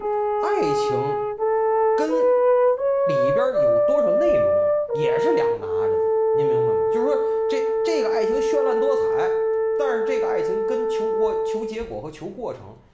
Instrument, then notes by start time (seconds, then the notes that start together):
horn
0.00 G#4
1.38 A4
2.09 B4
2.77 C#5
3.52 D5
4.89 A#4
5.59 A4